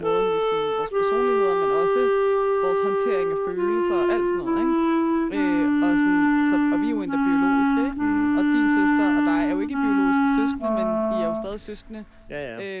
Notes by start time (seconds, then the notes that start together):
0.00 A4
0.91 G4
3.55 F4
4.43 E4
5.31 D4
7.05 C#4
7.96 D4
9.69 C#4
10.58 A3